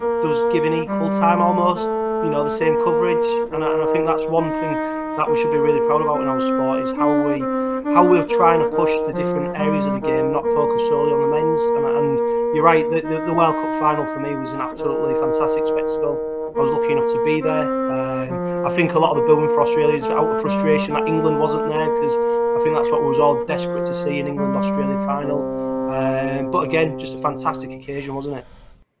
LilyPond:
\new Staff \with { instrumentName = "bassoon" } { \time 4/4 \tempo 4 = 69 ais4 g4 a4 ais4 | dis4 dis'4 ais4 c'4 | d'8 c'8 d'8 ais8 dis8 f8 g8 dis8 | ais2. dis'4~ |
dis'4 dis2 ais4 | c'4 f4 ais4 a8 g8 | a4 ais2 f4 | g4 c2. | }